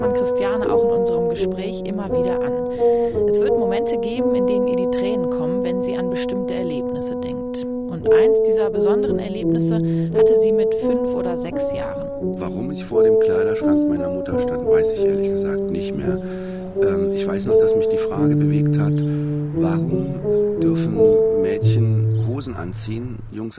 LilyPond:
\new Staff \with { instrumentName = "tuba" } { \time 4/4 \tempo 4 = 86 b4 ais4 fis4 b4 | ais8 gis8 ais4 b2~ | b2.~ b8 a8~ | a8 gis8 fis8 e4 a4 b8~ |
b8 cis'4 fis4 a4 d'8 | cis'8 b8 a8 g4. fis4 | g4 a4 d2 | e8 fis8 gis8 e8 a4 a,4 | }